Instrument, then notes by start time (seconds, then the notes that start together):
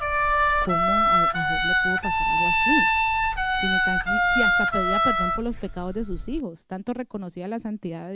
oboe
0.00 D5
0.68 E5
1.33 F#5
2.02 A5
3.36 F#5
4.05 F5
4.71 E5